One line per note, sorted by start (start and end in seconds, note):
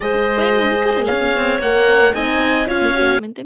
0.00 1.07 G#3
0.00 1.61 G#4
0.00 1.07 C5
0.00 1.05 D#5
1.05 1.36 C#4
1.05 2.14 C#5
1.05 1.59 F5
1.36 1.59 C4
1.59 2.13 A#3
1.59 2.14 A#4
1.59 2.14 F#5
2.14 2.67 C4
2.14 2.66 D#4
2.14 2.67 D#5
2.14 2.68 G#5
2.66 3.19 C#4
2.66 2.93 F4
2.66 3.19 C#5
2.66 3.19 F5
2.94 3.19 F#4